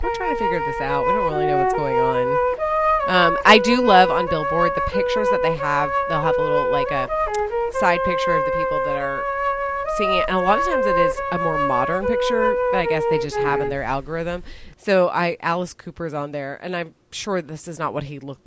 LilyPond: \new Staff \with { instrumentName = "flute" } { \time 4/4 \tempo 4 = 140 ais'2 b'4 fis'4 | ais'4 b'4 dis''4 cis''4 | b'2 cis''4. b'8~ | b'4 cis''4. b'4. |
cis''8 dis''8 gis'8 ais'8 c''2~ | c''4 cis''2 dis''4 | cis''4 c''4 cis''2 | b'2 ais'4 gis'4 | }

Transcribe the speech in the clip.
we're trying to figure this out. We don't really know what's going on. Um, I do love on Billboard the pictures that they have. They'll have a little like a side picture of the people that are singing, it. and a lot of times it is a more modern picture that I guess they just have in their algorithm. So I Alice Cooper's on there, and I'm sure this is not what he looked